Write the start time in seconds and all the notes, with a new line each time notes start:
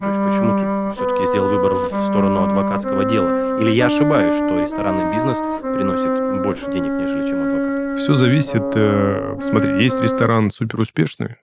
0.00 G3
0.96 B3
1.90 G3
2.82 C4
3.77 D4
4.69 D#4
5.61 C4
6.60 C#4
8.45 C#3
9.37 C#4
9.87 C4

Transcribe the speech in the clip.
То есть почему ты все-таки сделал выбор в сторону адвокатского дела? Или я ошибаюсь, что ресторанный бизнес приносит больше денег, нежели чем адвокат? Все зависит. Э, смотри, есть ресторан супер успешный.